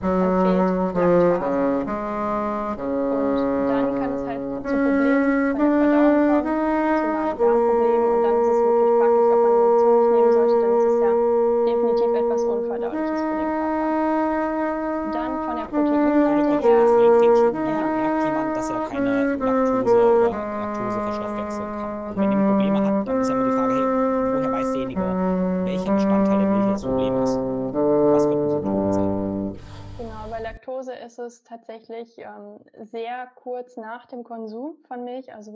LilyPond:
\new Staff \with { instrumentName = "bassoon" } { \time 4/4 \tempo 4 = 65 fis4 f8 cis8 gis4 cis4~ | cis4 cis'4 d'4 dis'4 | ais1~ | ais2 dis'2~ |
dis'4 d'4 ais4 dis'4~ | dis'8 cis'8 c'8 ais8 gis2 | g4 c'2 fis4 | g4 c4 d4 g,4 | }